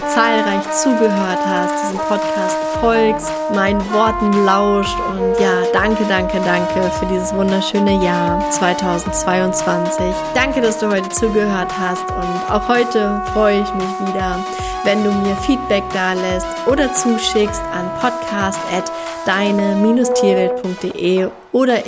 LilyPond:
\new Staff \with { instrumentName = "trombone" } { \time 4/4 \tempo 4 = 93 d'4 dis'4 d'4 dis'4~ | dis'8 d'8 dis'4 f'2 | ais4 dis'2. | d'2 dis'2~ |
dis'4 f'4 fis'2~ | fis'1~ | fis'4 e'4 fis'4 e'4~ | e'2 dis'4 b4 | }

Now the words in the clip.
zahlreich zugehört hast, diesem Podcast folgst, meinen Worten lauscht und ja, danke, danke, danke für dieses wunderschöne Jahr 2022. Danke, dass du heute zugehört hast und auch heute freue ich mich wieder, wenn du mir Feedback da lässt oder zuschickst an podcast@ deine-tierwelt.de oder